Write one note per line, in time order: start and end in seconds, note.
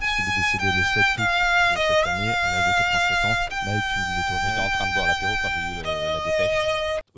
0.00 0.58 G#5
0.59 1.17 G5
1.18 1.76 F5
1.76 2.04 D#5
2.04 3.50 F5
3.50 5.83 G5
5.84 7.01 D#5